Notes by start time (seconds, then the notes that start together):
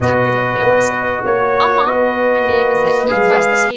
0.00 B2 F#4 B4 D#5
0.61 B3
1.23 A#3 C#5
1.86 B3 B4 D#5
2.48 A#3
3.08 G#3 G#4 F5